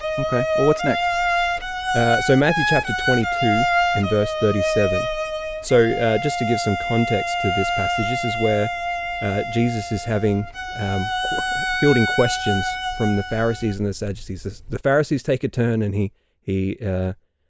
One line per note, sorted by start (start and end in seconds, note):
0.00 0.79 D#5
0.79 1.60 F5
1.61 2.42 F#5
2.43 2.84 G#5
2.84 3.22 F#5
3.22 4.02 F5
4.02 5.65 D#5
5.68 10.52 F5
10.52 13.77 F#5